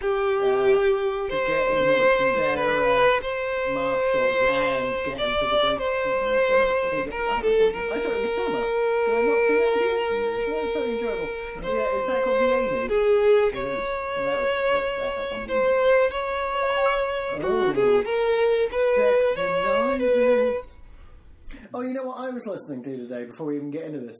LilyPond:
\new Staff \with { instrumentName = "violin" } { \time 4/4 \tempo 4 = 93 g'2 c''2 | b'4 c''2. | d''4 c''2 ais'8 a'8 | ais'1~ |
ais'2 c''2 | gis'4 cis''2. | c''4 cis''2 fis'8 gis'8 | ais'4 b'4 cis''4 b'4 | }